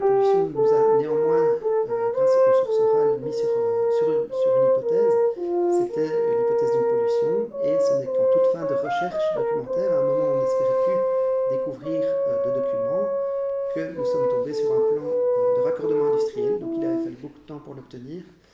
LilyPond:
\new Staff \with { instrumentName = "horn" } { \time 4/4 \tempo 4 = 112 g'4 a'4 ais'4 a'8 ais'8 | c''4 a'4 ais'2 | c''4 ais'4 f'4 ais'4~ | ais'2 cis''4 c''4 |
cis''8 f''8 dis''8 ais'8 c''2~ | c''2 cis''2~ | cis''2 b'4 a'4 | b'4. a'4 gis'8 e'4 | }